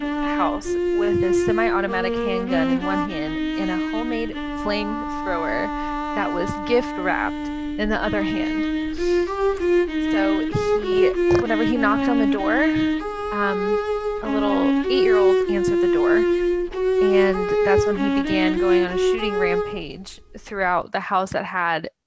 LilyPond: \new Staff \with { instrumentName = "viola" } { \time 4/4 \tempo 4 = 97 d'4 f'2 ais4 | c'8 d'8 dis'2 d'4~ | d'1~ | d'4 dis'4. f'8 g'8 f'8 |
dis'4 gis'8 fis'8 f'8 dis'8 cis'4 | dis'4 gis'2 cis'4 | fis'4 f'2 fis'4 | gis'4 cis'8 dis'8 f'8 fis'8 gis'4 | }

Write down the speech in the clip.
house with a semi-automatic handgun in one hand and a homemade flamethrower that was gift wrapped in the other hand. So he, whenever he knocked on the door, um, a little eight-year-old answered the door and that's when he began going on a shooting rampage throughout the house that had